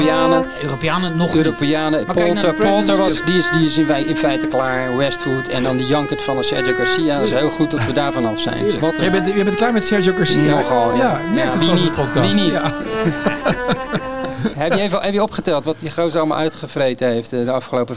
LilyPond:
\new Staff \with { instrumentName = "cello" } { \time 4/4 \tempo 4 = 133 c'4 f'2.~ | f'4 dis'2 f'4 | dis'2 f'2~ | f'8 gis'2 fis'4 e'8~ |
e'2.~ e'8 dis'8~ | dis'8 gis'4 fis'2 b8~ | b8 e'2 d'4.~ | d'8 a8 d'8. c'16 b8 c'16 d'16 c'4 | }